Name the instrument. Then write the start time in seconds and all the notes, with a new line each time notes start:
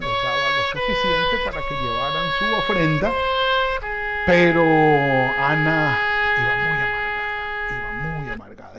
oboe
0.00 C#5
0.75 B4
1.52 C#5
3.04 C5
3.81 G#4